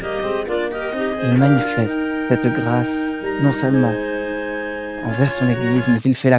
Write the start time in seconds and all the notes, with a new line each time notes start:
0.00 G3 A#3 G4 D#5
0.22 G#3 C4
0.45 A#3 D4 F4 D5
0.71 G4 A#4 D#5
0.91 C4 D#4 G4
1.12 G#4 C5
1.36 D4 G4 A#4 F5
1.63 F4
1.85 D#4 G5
3.21 G3 A#5
3.66 G#3 C5 G#5
5.07 C#4 F4 C#5
5.52 F#3 F#4 A#5
5.76 F4 G#5